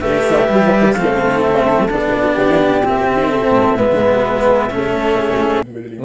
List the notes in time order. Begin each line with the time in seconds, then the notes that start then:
0.00 A3 G4 B4 E5
0.48 G3
0.92 A3 C4 A4 F5
1.40 E5
1.88 B3 D4 D5
2.34 G4
2.83 C4 E5
3.29 A4
3.76 G#3 B3 B4
4.70 A3 C#4 A4
5.17 G#4